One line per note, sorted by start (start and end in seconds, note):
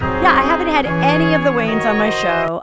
0.00 0.84 F#3
0.00 0.82 C4
0.00 0.82 D#4
0.00 0.85 G#4
0.82 1.65 E3
0.82 1.67 C#4
0.82 1.66 G#4
0.82 1.66 C#5
1.65 2.48 D#3
1.65 2.48 F#4
1.65 2.05 C#5
1.65 2.48 D#5
2.05 2.47 C5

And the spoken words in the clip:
yeah, I haven't had any of the Wayans on my show.